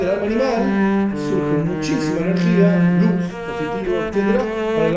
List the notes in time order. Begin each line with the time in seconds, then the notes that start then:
0.00 A#3
0.29 A3
0.56 G3
1.11 D3
1.65 D#3
2.19 F3
3.30 A#3
3.86 A3
4.13 G3
4.39 A3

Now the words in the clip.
del alma animal surge muchísima energía, luz, positivo, etc., para el